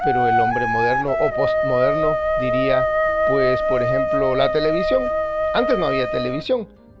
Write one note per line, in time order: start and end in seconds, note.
0.00 0.50 F#5
0.50 1.03 G#5
1.06 1.30 E5
1.30 6.44 D#5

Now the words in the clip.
pero el hombre moderno o postmoderno diría, pues por ejemplo, la televisión. Antes no había televisión.